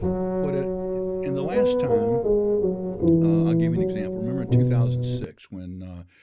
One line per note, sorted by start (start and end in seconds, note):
0.01 1.51 F#3
1.51 1.89 B3
1.89 2.23 A#3
2.23 2.61 G#3
2.61 2.98 F#3
3.01 3.74 E3
3.74 4.49 F#3
4.50 5.24 B2